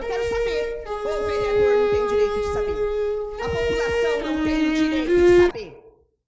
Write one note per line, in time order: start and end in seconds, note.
0.01 0.85 A#4
0.85 3.38 G#4
3.38 4.21 A#4
4.21 5.06 D#4
5.07 5.49 F4